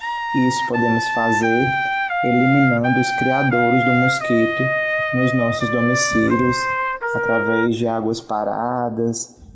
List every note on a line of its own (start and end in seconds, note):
0.00 0.70 A#5
0.73 1.42 A5
1.42 2.09 G5
2.09 2.79 F5
2.83 3.51 G5
3.51 4.20 F5
4.20 5.59 D#5
5.59 6.29 D5
6.29 6.99 C5
7.01 7.71 A#4